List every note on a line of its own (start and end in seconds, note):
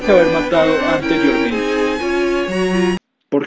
0.00 0.50 B3
0.00 0.50 D4
0.00 0.52 B4
0.00 0.50 G5
0.51 1.00 C4
0.51 0.75 D#4
0.51 1.02 C5
0.51 1.01 F#5
0.76 1.01 D4
1.00 1.49 C#4
1.00 1.50 E4
1.00 1.51 A#4
1.00 1.51 G5
1.49 1.98 C4
1.49 1.99 D#4
1.49 1.99 G#4
1.49 2.50 G#5
1.99 2.47 C#4
1.99 2.48 F4
1.99 2.97 C#5
2.47 2.97 F#3
2.47 2.72 F#4
2.47 2.97 A#5
2.72 2.97 F4